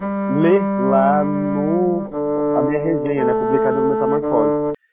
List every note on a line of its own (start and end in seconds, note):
0.00 2.09 G3
2.10 3.15 D3
3.15 4.20 A3
4.20 4.73 D3